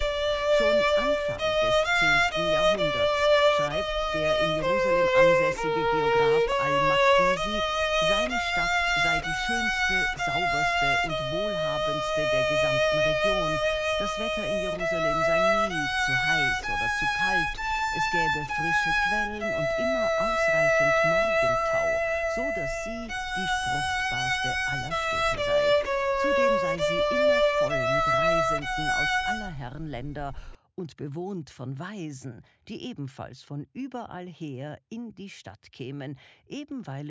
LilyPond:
\new Staff \with { instrumentName = "violin" } { \time 4/4 \tempo 4 = 65 d''4. dis''8 f''8 dis''8 d''4 | dis''4 c''4 ais'4 cis''4 | dis''4 f''4 fis''4 f''4 | dis''1 |
e''4 fis''4 gis''4 a''4 | gis''4 e''2.~ | e''4 fis''2 e''8 d''8 | cis''4 d''4 e''4 fis''4 | }